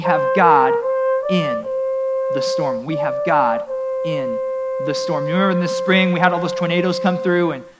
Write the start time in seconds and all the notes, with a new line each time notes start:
0.02 C5
0.40 A#4
0.81 C5
1.22 D5
1.63 C5
2.89 D5
3.67 C5